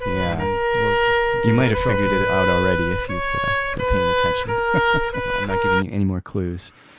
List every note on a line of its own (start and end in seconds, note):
0.00 0.34 B4
0.38 1.72 A#4
1.72 3.08 B4
3.08 3.76 C#5
3.78 4.46 B4
4.47 5.12 A#4
5.12 5.46 B4
5.48 5.82 A#4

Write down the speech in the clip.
Yeah. We'll you might have figured it out already if you've uh, been paying attention. I'm not giving you any more clues.